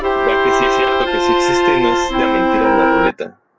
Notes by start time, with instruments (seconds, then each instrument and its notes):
0.00 bassoon E4, clarinet G4, oboe C5, flute G5
1.04 clarinet F4, bassoon F4, flute A5
2.08 bassoon C4, clarinet E4, flute G5
2.62 oboe A#4